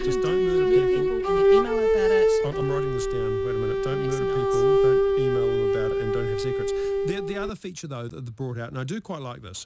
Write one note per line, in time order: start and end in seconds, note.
0.00 1.24 F#4
1.24 1.66 G4
1.66 2.50 A4
2.52 7.50 G4